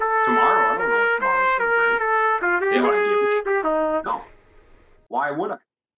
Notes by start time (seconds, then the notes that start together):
0.00 A4
0.78 A#4
1.20 C5
1.59 A#4
1.99 A4
2.41 F4
2.61 G4
2.82 G#4
3.46 G4
3.63 D#4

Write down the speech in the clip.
tomorrow, I don't know what tomorrow's going to bring. Yeah. Do I give it? No. Why would I?